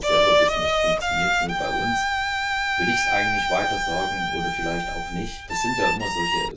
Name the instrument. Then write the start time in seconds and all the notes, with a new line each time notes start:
violin
0.02 D5
0.48 D#5
1.01 F5
1.48 G5
5.49 A5
5.99 A#5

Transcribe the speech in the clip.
selber wissen, es funktioniert nur bei uns. Will ich es eigentlich weiter sagen oder vielleicht auch nicht? Das sind ja immer solche,